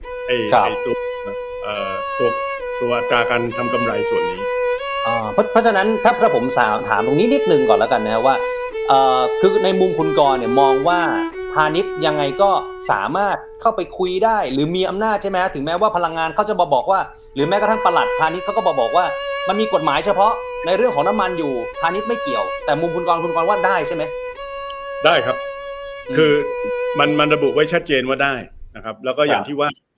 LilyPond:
\new Staff \with { instrumentName = "violin" } { \time 4/4 \tempo 4 = 69 b'2 cis''4 b'4 | cis''8 ais'8 b'8 cis''8 b'2 | a'4 b'4 a'4. g'16 fis'16 | g'8 e'8 fis'2 a'4~ |
a'1 | b'4 cis''2 b'4~ | b'4 cis''4 b'2 | cis''2 b'2 | }